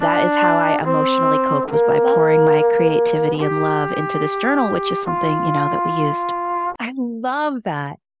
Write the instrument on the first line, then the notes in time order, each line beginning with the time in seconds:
trombone
0.00 D4
0.83 C4
1.69 A#3
3.40 G4
5.06 F4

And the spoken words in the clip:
That is how I emotionally coped was by pouring that. my creativity and love into this journal, which is something, you know, that we used. I love that.